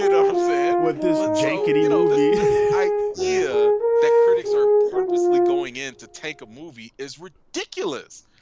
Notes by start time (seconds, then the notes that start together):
0.00 G4
0.31 F4
0.95 D#4
1.56 G#4
3.17 F#4
3.49 G#4
3.80 A#4
4.44 G#4
4.92 F#4
5.07 F4